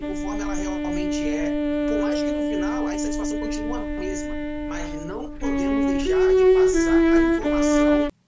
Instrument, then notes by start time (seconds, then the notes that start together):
viola
0.00 D4
5.41 C#4
6.06 F#4
6.73 E4
7.43 D4